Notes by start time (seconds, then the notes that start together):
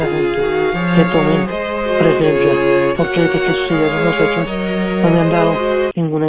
0.00 C#3 F4 G#4 F5
0.38 D#3 F#4
0.73 F3 G#4 C#5
1.10 F#3
1.47 G#3 C5 D#5
1.85 F#4
2.21 C#3 F4 G#4 C#5
2.95 A#3 F#4 C#5 F#5
3.68 G#3 G#4 F5
4.45 F#3 A#4 D#5
5.17 G#3 G#4 C5
5.56 F#4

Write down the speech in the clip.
asunto, que tomen presencia, porque desde que sucedieron los hechos no me han dado ninguna